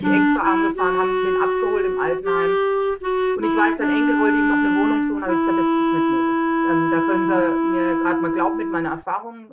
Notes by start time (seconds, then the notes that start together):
0.02 D4
0.40 E4
0.74 F#4
2.22 G4
3.00 F#4
3.38 E4
3.77 D4
5.24 E4